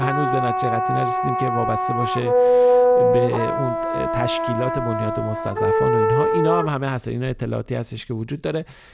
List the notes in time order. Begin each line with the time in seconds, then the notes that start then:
0.00 F#4
2.21 B3
3.35 E4
5.56 A4